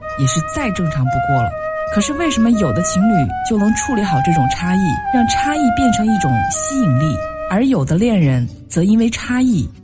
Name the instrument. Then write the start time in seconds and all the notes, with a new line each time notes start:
flute
0.00 D#5
1.03 F5
1.50 D#5
2.00 C#5
2.51 D#5
3.00 F5
3.27 F#5
3.55 G#5
4.06 G5
4.57 G#5
5.05 G5
5.53 F5
6.06 G5
6.53 D#5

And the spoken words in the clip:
也是再正常不过了。可是为什么有的情侣就能处理好这种差异，让差异变成一种吸引力，而有的恋人则因为差异